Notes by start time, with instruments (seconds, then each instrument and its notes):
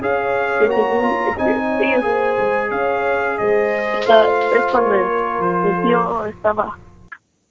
0.00 tuba C#4, trombone G#4, horn C#5, trumpet F5
0.64 tuba A#3, trombone F#4
0.70 trumpet A#5
1.02 trombone F4
1.34 tuba C4, trombone D#4, horn D#5, trumpet G#5
1.69 horn C#5
2.01 tuba A#3, trombone G#4, horn C5
2.38 tuba G#3
2.69 tuba C#4, horn C#5, trumpet F5
3.38 tuba G#3, horn C5, trumpet D#5
4.04 tuba A3, trombone F4, trumpet F5
4.73 tuba A#3, trumpet C#5
5.07 horn A#4
5.38 tuba F3, trumpet C5
5.74 horn A4